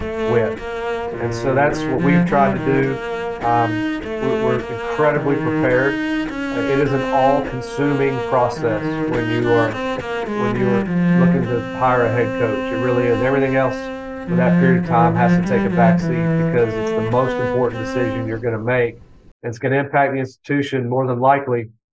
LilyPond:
\new Staff \with { instrumentName = "cello" } { \time 4/4 \tempo 4 = 105 a4 ais4 ais,4 dis8 f8 | g8 dis8 ais4 dis'4 a4 | ais4 dis4 dis'4 cis'4 | c'4 ais2 dis4 |
dis'8 d'8 c'8 ais8 gis8 g8 f4 | c'1~ | c'4 f4 e8 f8 g8 f8 | e4 a4 b4 c'4 | }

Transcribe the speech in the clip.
with. And so that's what we've tried to do. Um, we're, we're incredibly prepared. Uh, it is an all-consuming process when you are when you are looking to hire a head coach. It really is. Everything else for that period of time has to take a back seat because it's the most important decision you're going to make. And it's going to impact the institution more than likely